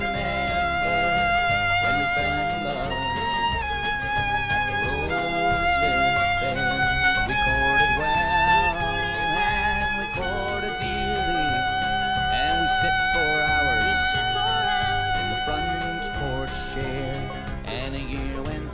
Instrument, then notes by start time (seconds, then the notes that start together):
violin
0.00 F5
2.89 A#5
3.62 G#5
5.09 F5
6.55 F#5
7.28 G#5
8.00 A5
8.74 G#5
10.21 F#5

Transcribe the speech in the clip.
remember when we fell in love at the Roseville Fair. We courted well and we courted dearly, and we sit for hours, in the front porch chair. And a year went